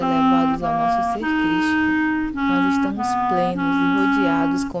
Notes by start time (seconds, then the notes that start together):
0.00 C4
0.60 A#3
1.20 D#4
2.33 C#4
2.95 B3
3.53 C#4